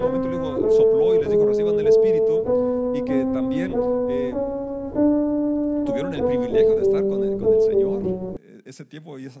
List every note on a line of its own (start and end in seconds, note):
0.00 0.60 C4
0.62 1.24 A3
1.24 1.83 G#3
1.83 2.45 A3
2.45 3.07 B3
3.07 3.69 C4
3.73 4.32 B3
4.32 4.93 C#4
4.95 5.85 D4
5.85 6.15 C#4
6.18 6.49 B3
6.52 6.79 A3
6.79 7.41 G3
7.42 7.71 A3
7.71 8.02 G3
8.03 8.34 F#3